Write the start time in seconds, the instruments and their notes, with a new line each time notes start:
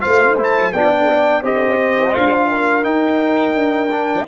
0.00 tuba A3, trombone F4, horn C5, trumpet F5
0.37 trombone E4, trumpet A5
0.72 tuba B3, trombone D4, horn D5, trumpet G5
1.42 tuba C4, trombone G4, horn C5, trumpet D#5
2.12 tuba D4, trombone F4, trumpet F5
2.48 horn A#4
2.83 trombone D#4, tuba D#4, trumpet G5
3.55 tuba D4
3.91 trombone D4